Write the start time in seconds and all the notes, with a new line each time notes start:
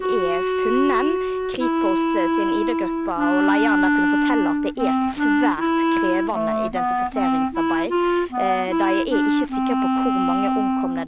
0.00 F#4
1.57 E4
3.15 D4
4.74 C4
5.16 D4
5.57 E4
6.31 A3
6.71 B3
7.12 C4
7.52 E4
7.87 F4
8.29 B3
8.67 E4
9.07 D4
9.49 C4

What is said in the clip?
er funnet. Kripos sin ID-gruppe og lederen der kunne fortelle at det er et svært krevende identifiseringsarbeid. De er ikke sikre på hvor mange omkomne